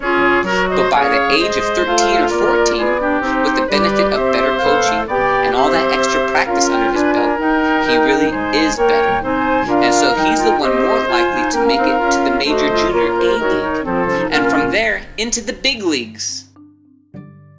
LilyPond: <<
  \new Staff \with { instrumentName = "flute" } { \time 4/4 \tempo 4 = 130 cis''4. dis''8 f''4 dis''4 | f''4 d''2 c''4 | d''4 e''4 f''4 g''4 | e''2 f''8 g''8 gis''4 |
g''2 gis''4 g''4 | gis''4 f''4 g''4 dis''4 | gis''4 g''16 f''4.~ f''16 dis''4 | cis''8 c''8 cis''4 c''4 ais'4 | }
  \new Staff \with { instrumentName = "oboe" } { \time 4/4 gis'4 ais'8 c''8 cis''4 c''4~ | c''4 ais'4 gis'8 g'4. | b'4 c''2 d''4 | c''2 ais'4 b'8 ais'8~ |
ais'2 c''4 cis''4 | c''4 ais'2 c''4~ | c''4 ais'2 c''4 | ais'2 a'4 f'4 | }
  \new Staff \with { instrumentName = "clarinet" } { \time 4/4 f'4 fis'4 gis'2 | f'2~ f'8 d'8 dis'4 | g'2 a'4 g'4~ | g'2 f'2 |
dis'2. ais'4 | dis'4 f'4 dis'8 f'8 g'4 | f'8 dis'8 cis'8 dis'8 f'4 fis'8 f'8~ | f'4 fis'8 dis'8 c'8 cis'16 dis'16 cis'4 | }
  \new Staff \with { instrumentName = "bassoon" } { \time 4/4 cis'4 fis4 cis4 gis4 | a4 ais4 b4 c'4 | g4 c'4 b8 a8 b4 | c'2 cis'4 d'4 |
dis'4 dis4 gis4 ais4 | c'4 d'4 dis'4 c'4 | f'4 ais8 c'8 cis'4 a4 | ais4 dis4 f4 ais,4 | }
>>